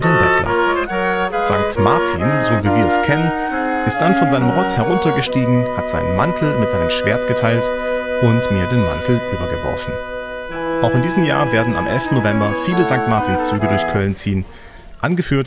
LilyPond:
<<
  \new Staff \with { instrumentName = "flute" } { \time 4/4 \tempo 4 = 137 dis''4 cis''4 fis''4 f''8 dis''8 | cis''4 dis''4 f''4 fis''4~ | fis''4 f''4 fis''2 | dis''1~ |
dis''1~ | dis''1 | gis''1~ | gis''4 fis''2 e''4 | }
  \new Staff \with { instrumentName = "oboe" } { \time 4/4 a'4 ais'8. c''16 cis''4 b'4 | ais'4 gis'4 ais'2 | gis'2 ais'4 cis''4 | b'1~ |
b'1~ | b'1~ | b'1 | cis''2 b'8 a'8 gis'4 | }
  \new Staff \with { instrumentName = "clarinet" } { \time 4/4 fis'4 f'4 ais'4 gis'4 | f'4 dis'4 f'4 dis'4~ | dis'4 cis'2 fis'4~ | fis'1~ |
fis'1~ | fis'1 | e'1~ | e'2 dis'4 b4 | }
  \new Staff \with { instrumentName = "bassoon" } { \time 4/4 f4 ais8 gis8 fis4 gis4 | ais4 c'4 d'4 dis'4 | c'4 cis'4 fis4 ais4 | b1~ |
b1~ | b1 | e2. e'8 dis'8 | cis'8 b8 a4 b4 e4 | }
>>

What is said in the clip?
den Bettler. St. Martin, so wie wir es kennen, ist dann von seinem Ross heruntergestiegen, hat seinen Mantel mit seinem Schwert geteilt und mir den Mantel übergeworfen. Auch in diesem Jahr werden am 11. November viele St. Martinszüge durch Köln ziehen, angeführt